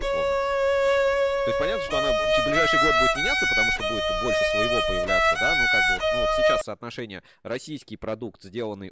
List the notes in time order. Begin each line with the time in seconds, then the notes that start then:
0.01 C#5
1.90 D#5
2.53 E5
3.15 F#5
3.80 D#5
5.07 E5
5.35 F#5
6.00 D#5